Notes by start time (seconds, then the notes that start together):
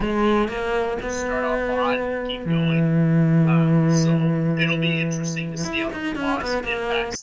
0.00 G#3
0.48 A#3
1.01 B3
2.45 E3
5.64 E4
5.92 D#4
6.15 C#4
6.41 B3
6.63 A#3